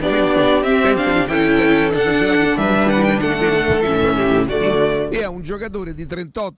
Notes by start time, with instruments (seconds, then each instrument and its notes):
0.00 cello B3, viola D4, violin G4 D5
0.63 cello C4, viola C4, violin E5
0.96 viola D4, violin F5
1.27 cello C#4, viola E4, violin A4 G5
1.91 viola D4, cello D4, violin F#5
2.56 cello G3, violin B4 E5
2.89 violin F#5
3.03 violin G5
3.20 cello A3, violin A4 F#5
3.82 cello A2, viola C#4, violin E5
4.16 violin G4
4.47 cello D3, viola A3, violin F#4 D5